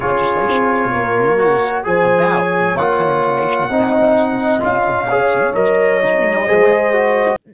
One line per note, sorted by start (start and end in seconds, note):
0.00 0.48 C#4
0.00 1.38 F4
0.00 0.91 G#4
0.00 1.84 C#5
0.48 0.93 C4
0.92 1.85 A#3
0.92 1.84 A#4
1.38 1.84 F#4
1.84 2.77 F3
1.84 2.76 G#4
1.84 2.31 C5
1.84 2.77 G#5
2.31 3.69 C#5
2.77 3.69 A#3
2.77 3.70 F4
2.77 4.62 F#5
3.69 4.61 C4
3.69 4.59 D#4
3.69 5.08 D#5
4.59 5.55 C#4
4.59 5.05 F4
4.59 5.54 F5
5.08 5.53 G#4
5.08 6.46 C#5
5.53 6.47 F#3
5.53 6.00 A#4
5.53 7.36 D#5
6.01 6.46 D#4
6.46 7.36 G#3
6.46 6.92 G#4
6.46 7.36 C5
6.92 7.36 F#4